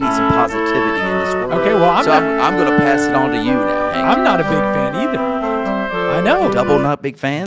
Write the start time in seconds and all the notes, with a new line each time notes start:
0.00 A2 C#4 E4 A4
0.47 A3 E4 A4 C#5
0.97 F#3 F#4 D#5
1.47 E3 G4 B4 E5
1.96 A3 C#4 A4
2.45 D3 D4 F#5
3.43 B3 G4 D5
3.91 C4 E5
4.40 G3 B3 D5
4.91 C4 E5
5.14 B3
5.40 A3 C5
5.63 G3
5.89 F3 A4 D5
6.39 G3 G4 B4
6.61 F4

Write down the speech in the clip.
need some positivity in this world. Okay, well, I'm so not- I'm, I'm going to pass it on to you now, Hank. I'm not a big fan either. what? I know. Double not big fan.